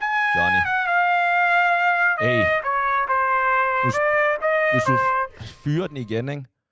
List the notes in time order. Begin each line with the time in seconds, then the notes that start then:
0.00 G#5
0.64 F#5
0.87 F5
2.17 D#5
2.63 C#5
3.08 C5
3.93 D5
4.41 D#5
4.85 C5